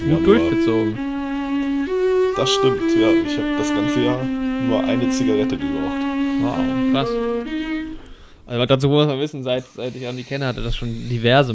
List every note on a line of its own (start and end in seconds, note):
0.00 0.93 E4
0.95 1.87 C#4
1.87 2.32 F#4
2.32 2.78 G4
2.80 3.24 E4
3.24 4.17 D4
4.18 5.57 C4
5.59 6.52 C#4
6.53 6.99 C4
7.00 7.45 A#3
7.45 7.92 D#4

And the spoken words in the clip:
du gut Januar. durchgezogen. Das stimmt, ja. Ich habe das ganze Jahr nur eine Zigarette geraucht. Wow, krass. Also dazu muss man wissen, seit, seit ich Andi kenne, hat er das schon diverse